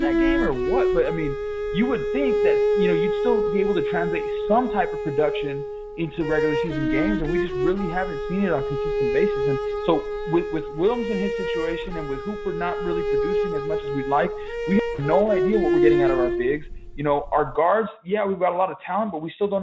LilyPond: \new Staff \with { instrumentName = "viola" } { \time 4/4 \tempo 4 = 116 e'4 fis'4 gis'2~ | gis'1~ | gis'1 | ais'4 dis'4 f'8 fis'8 gis'4~ |
gis'1~ | gis'4 ais'2 gis'4~ | gis'1 | ais'4 gis'8 fis'8 f'2 | }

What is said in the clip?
that game or what. But I mean, you would think that you know you'd still be able to translate some type of production into regular season games, and we just really haven't seen it on a consistent basis. And so with with Willms in his situation, and with Hooper not really producing as much as we'd like, we have no idea what we're getting out of our bigs. You know, our guards, yeah, we've got a lot of talent, but we still don't